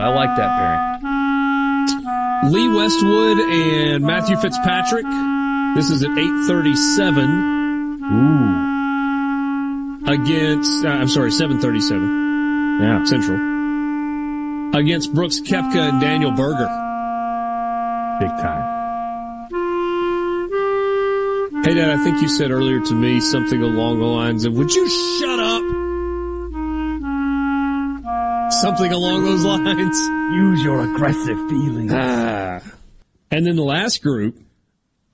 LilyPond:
\new Staff \with { instrumentName = "clarinet" } { \time 4/4 \tempo 4 = 60 b4 cis'4 b8 e'4. | a8 b8 cis'4 d'2 | cis'2 d'2~ | d'2.~ d'8 c'8~ |
c'8 ais2. f'8~ | f'8 g'4 d'4 dis'4.~ | dis'8 f'2 dis'8 cis'4 | ais4 dis'2. | }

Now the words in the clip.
I like that pairing. Lee Westwood and Matthew Fitzpatrick this is at 837. Ooh. Against, uh, I'm sorry, 737. Yeah. Central. Against Brooks Koepka and Daniel Berger. Big time. Hey, Dad, I think you said earlier to me something along the lines of, would you shut up? Something along those lines. Use your aggressive feelings. Ah. And then the last group